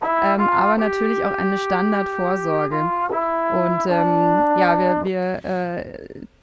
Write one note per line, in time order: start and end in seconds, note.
0.02 0.38 E4
0.38 0.77 F4
0.79 2.71 G4
2.71 3.10 F4
3.12 3.88 E4
3.88 5.05 D4